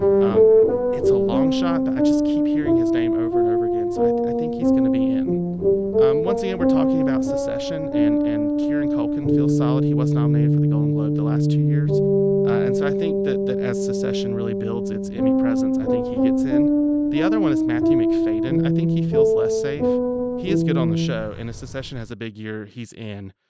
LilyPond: \new Staff \with { instrumentName = "tuba" } { \time 4/4 \tempo 4 = 91 g8 a8 b8 g8 c'4 d'4 | e'4 f'4 ais4 c'4 | f8 g8 a8 ais8 c'4 cis'4 | d'2 d2~ |
d2 g2~ | g2. c'4 | b8 c'8 d'4 dis'4 e'4 | e4 a4 b4 e4 | }